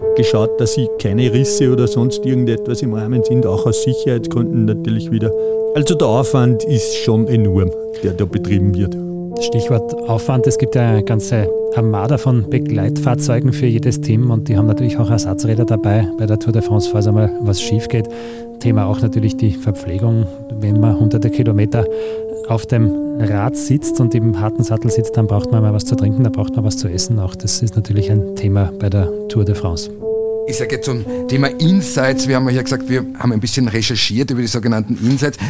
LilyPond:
\new Staff \with { instrumentName = "tuba" } { \time 4/4 \tempo 4 = 58 a4 gis2 a4 | e4 a2. | f4 ais4 a8 g8 a4 | d2 d'4 e'4 |
f'4 ais4 c'4 cis'4 | d'4 a4 d'4 e'4 | a8 b8 c'4 fis4 g4 | gis4 a4 b4 c'4 | }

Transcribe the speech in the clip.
geschaut, dass sie keine Risse oder sonst irgendetwas im Rahmen sind, auch aus Sicherheitsgründen natürlich wieder. Also der Aufwand ist schon enorm, der da betrieben wird. Stichwort Aufwand, es gibt ja eine ganze Armada von Begleitfahrzeugen für jedes Team und die haben natürlich auch Ersatzräder dabei bei der Tour de France, falls einmal was schief geht. Thema auch natürlich die Verpflegung. Wenn man hunderte Kilometer auf dem Rad sitzt und im harten Sattel sitzt, dann braucht man mal was zu trinken, da braucht man was zu essen. Auch das ist natürlich ein Thema bei der Tour de France. Ich sage jetzt zum Thema Insights. Wir haben ja gesagt, wir haben ein bisschen recherchiert über die sogenannten Insights.